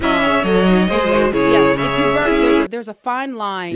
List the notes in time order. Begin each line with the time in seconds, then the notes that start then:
0.00 C#4 E4 D#5 E5
0.21 G#4 C#5
0.43 F#3 A4 D#5
0.68 D#4
0.88 G#3 G#4 C5
1.12 F#4
1.32 C#3 E4 G#4 C#5
1.76 G#4 C#5 E5
2.23 C#4 E4 G#4